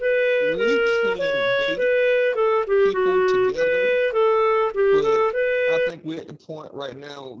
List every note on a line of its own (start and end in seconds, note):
0.00 0.57 B4
0.57 1.16 A#4
1.18 1.77 C#5
1.77 2.35 B4
2.35 2.64 A4
2.67 2.92 G4
2.92 3.51 F#4
3.55 4.12 B4
4.12 4.71 A4
4.74 5.02 G4
5.02 5.31 A4
5.32 5.90 B4